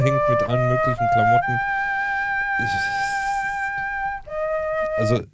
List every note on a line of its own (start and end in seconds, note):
0.00 0.47 D5
0.48 0.95 D#5
0.97 1.41 F5
1.41 4.22 G5
4.26 5.17 D#5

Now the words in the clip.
hängt mit allen möglichen Klamotten. Also